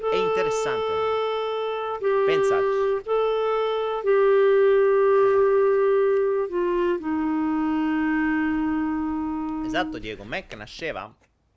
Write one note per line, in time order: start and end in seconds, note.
0.00 2.00 A4
2.01 3.01 G4
3.05 4.03 A4
4.03 6.48 G4
6.48 6.98 F4
6.99 9.99 D#4